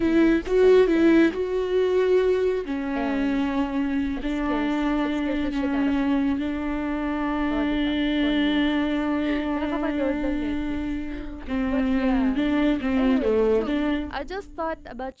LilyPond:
\new Staff \with { instrumentName = "viola" } { \time 4/4 \tempo 4 = 136 e'4 fis'4 e'4 fis'4~ | fis'2 cis'2~ | cis'4. d'2~ d'8~ | d'8 cis'2 d'4.~ |
d'1~ | d'1~ | d'2 c'2 | d'4 c'4 a4 d'4 | }